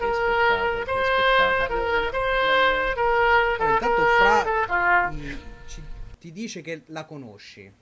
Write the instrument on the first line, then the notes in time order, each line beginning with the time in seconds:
oboe
0.00 A#4
0.87 C5
1.69 A#4
2.12 C5
2.96 A#4
3.59 A4
3.82 A#4
4.45 A4
4.68 F4